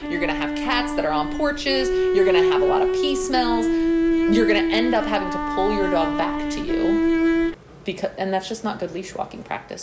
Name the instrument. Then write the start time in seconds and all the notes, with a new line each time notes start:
viola
0.02 D4
1.66 F#4
3.32 E4
4.99 D4
6.68 E4